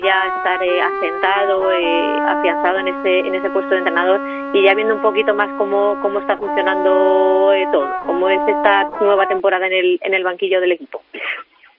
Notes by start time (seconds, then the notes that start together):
0.01 F#4
0.67 G4
1.34 F#4
1.62 E4
1.82 D4
2.75 C#4
6.45 D4
7.79 F#4
8.03 C#4
8.22 D4
8.95 E4
9.16 F#4